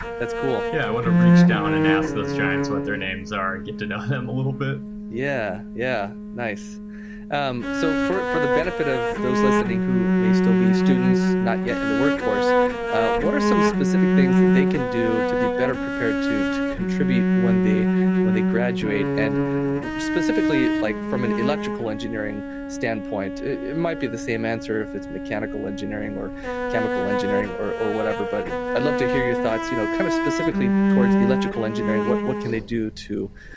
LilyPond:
\new Staff \with { instrumentName = "cello" } { \time 4/4 \tempo 4 = 59 ais4 f8 dis8 cis4 gis4~ | gis2.~ gis8 cis'8 | b8 ais8 gis8 fis2 cis'8 | b8 ais8 gis8 fis4 b4 cis'8~ |
cis'8 fis2 cis4 dis'8~ | dis'8 gis4 cis'2~ cis'8~ | cis'2 b4 ais4 | b4 e'4 g4 gis4 | }